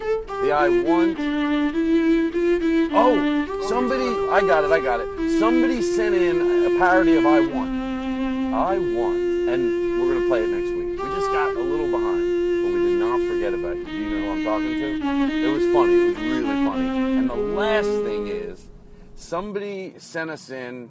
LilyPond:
\new Staff \with { instrumentName = "viola" } { \time 4/4 \tempo 4 = 104 a'8 g'8 f'8 e'8 d'4 e'4 | f'8 e'8 d'4 g'2~ | g'4 e'4 f'2 | e'4 c'2 f'4~ |
f'2. g'4 | f'1 | dis'2 cis'8 dis'8 f'4 | dis'8 cis'8 c'4 gis2 | }